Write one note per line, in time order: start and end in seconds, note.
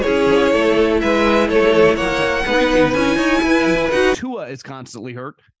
0.00 2.44 E4
0.00 0.52 G#4
0.00 0.97 C#5
0.07 0.54 C#4
0.52 1.02 A3
0.52 1.00 A4
1.00 1.48 G#3
1.00 1.48 B4
1.00 1.48 E5
1.48 1.96 A3
1.48 1.94 A4
1.48 1.96 C#5
1.94 2.44 A#3
1.94 2.43 C#5
1.94 2.92 F#5
2.45 2.94 B3
2.45 2.95 D#4
2.45 3.16 B4
2.92 3.16 C#4
2.92 3.92 E4
2.92 3.89 G#5
3.16 3.40 D#4
3.16 3.40 C#5
3.42 3.90 E4
3.42 4.15 B4
3.91 4.15 D#4
3.91 4.15 F#4
3.91 4.15 F#5